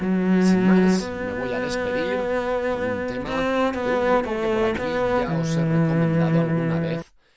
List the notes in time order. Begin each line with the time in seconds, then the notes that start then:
0.00 F#3
0.99 B3
3.26 C4
3.74 B3
4.24 A3
4.77 B3
5.27 E3